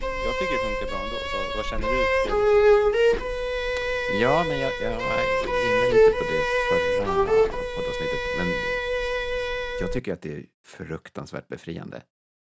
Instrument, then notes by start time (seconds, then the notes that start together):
viola
0.01 C5
0.88 C#5
1.82 C5
2.28 G#4
2.93 A#4
3.19 B4
4.99 C5
5.46 B4
5.91 A4
6.12 B4
7.05 G4
7.27 A4
7.51 B4